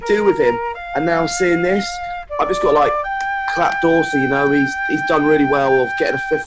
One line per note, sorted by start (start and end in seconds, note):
0.01 0.74 A#4
0.74 2.26 F5
2.29 3.03 D5
3.03 6.45 G5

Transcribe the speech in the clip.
do with him. And now seeing this, I've just got like clap Dorsey. You know, he's he's done really well of getting a fifth